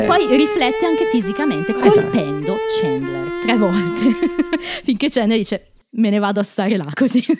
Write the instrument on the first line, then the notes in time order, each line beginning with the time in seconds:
violin
0.00 G#4
0.60 A4
1.22 G4
2.42 A4
3.01 F4